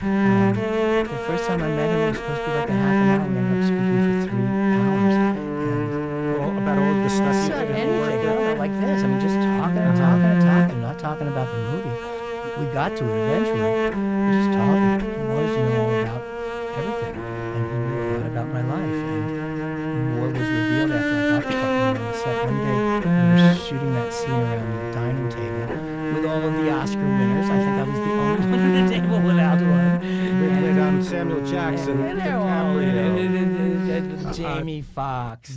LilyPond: \new Staff \with { instrumentName = "cello" } { \time 4/4 \tempo 4 = 56 g8 a8 ais8 a8 ais8 g8 fis4 | g4 d4 g4 a4 | g4 f4 ais2 | a4 g4 a4 ais4 |
ais,4 dis2 dis'8 d'8 | c'8 ais8 gis8 f8 ais4 ais,4 | dis4 g4 gis8 fis8 f4 | fis4 cis4 fis2 | }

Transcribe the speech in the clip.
Um, the first time I met him, it was supposed to be like a half an hour. We ended up speaking for three hours, and all about all the stuff you did and worked anything. with. I don't know, like this. I mean, just talking and Uh-huh. talking and talking, not talking about the movie. We got to it eventually, but just talking. He wanted to know all about everything, and he knew a lot about my life. And more was revealed after I got the part when we were on the set. One day, we were shooting that scene around the dining table with all of the Oscar winners. I think I was the only one at the table without one. with And- with um, Samuel Jackson, and they're all in DiCaprio. Jamie Foxx.